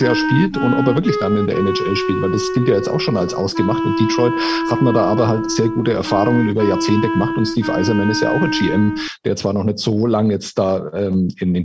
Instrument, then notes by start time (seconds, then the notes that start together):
clarinet
0.00 D#4
0.50 C#4
1.01 G#4
1.49 F#4
3.51 E4
6.03 D#4
6.56 E4
7.58 D#4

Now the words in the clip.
Jahr spielt und ob er wirklich dann in der NHL spielt, weil das gilt ja jetzt auch schon als ausgemacht. In Detroit hat man da aber halt sehr gute Erfahrungen über Jahrzehnte gemacht und Steve Eiserman ist ja auch ein GM, der zwar noch nicht so lange jetzt da ähm, in, in